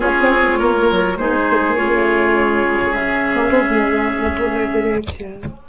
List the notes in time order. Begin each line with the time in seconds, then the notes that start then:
0.00 C#4 F4 G#4 C#5
0.30 C4
0.58 A#3 A#4
0.90 F#3
1.17 G#3 D#4 G#4 C5
1.75 C#3 F4 C#5
2.92 C#4 E5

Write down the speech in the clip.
на платье двигаю с места более Холодного. холодного на более горячее,